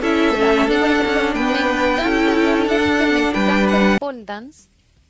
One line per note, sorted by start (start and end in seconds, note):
0.00 0.35 C#4
0.00 0.36 E4
0.00 1.33 A4
0.00 0.70 E5
0.35 0.67 A3
0.35 0.68 C#4
0.67 1.00 D4
0.67 1.99 D4
0.67 1.34 F#5
1.05 1.36 C#4
1.34 2.02 B3
1.34 2.00 B4
1.34 2.67 G5
1.99 2.66 C#4
1.99 2.66 E4
1.99 3.33 A4
2.66 3.33 D4
2.66 3.98 D4
2.66 3.33 F#5
3.33 3.98 G3
3.33 3.98 B4
3.33 3.67 G5
3.68 3.98 F#5